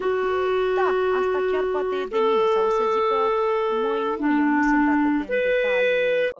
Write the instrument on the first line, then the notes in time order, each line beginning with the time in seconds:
clarinet
0.00 F#4
2.11 A4
4.19 D4
5.28 B4